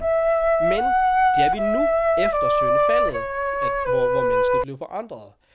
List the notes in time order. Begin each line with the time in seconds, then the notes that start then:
0.00 E5
0.77 F#5
1.56 E5
2.32 D5
3.12 C#5
3.85 B4